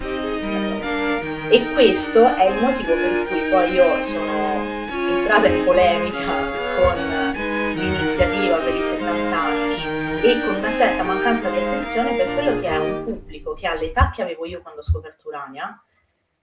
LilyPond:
<<
  \new Staff \with { instrumentName = "violin" } { \time 4/4 \tempo 4 = 147 dis''2 f''4 g''4~ | g''2 gis''2 | g''2 gis''2~ | gis''2. f''4~ |
f''4 fis''4 gis''4 fis''4 | f''4 dis''4 f''2 | g''2 gis''4 g''4 | f''2. dis''4 | }
  \new Staff \with { instrumentName = "violin" } { \time 4/4 g'8 gis'8 ais'2.~ | ais'2 c''4 ais'4~ | ais'4 c''2. | cis''4 gis'4 c''4 cis''4~ |
cis''2 b'4 ais'4~ | ais'8 gis'8 g'4 c''4 ais'4~ | ais'2 c''4 g'4 | c''4 ais'4. gis'8 g'4 | }
  \new Staff \with { instrumentName = "viola" } { \time 4/4 dis'2 d'4 dis'4~ | dis'2. f'4 | dis'1 | f'4 dis'4 gis'2~ |
gis'4 cis'4 dis'2 | d'4 dis'2 d'4 | dis'1~ | dis'2 d'4 ais4 | }
  \new Staff \with { instrumentName = "cello" } { \time 4/4 c'4 g4 ais4 dis4 | dis'4 d'4 c'4 d'4 | dis'4 c'4 gis2 | cis'4 c'4 gis4 cis'4 |
b4 ais4 gis4 dis4 | ais4 c'8 ais8 gis4 ais4 | dis4 d'4 c'4 ais4 | gis4 ais4 ais,4 dis4 | }
>>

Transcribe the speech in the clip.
Per cui sì, l'abbiamo sì. detto. E questo è il motivo per cui poi io sono entrata in polemica con l'iniziativa per i 70 anni e con una certa mancanza di attenzione per quello che è un pubblico che ha l'età che avevo io quando ho scoperto Urania,